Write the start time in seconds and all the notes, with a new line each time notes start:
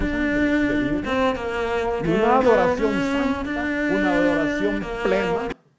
0.00 D4
1.04 C4
1.35 A#3
2.06 A3
2.44 B3
2.77 C#4
3.45 D4
4.81 A#3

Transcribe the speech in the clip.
los ángeles, de día y de noche. Y una adoración santa, una adoración plena,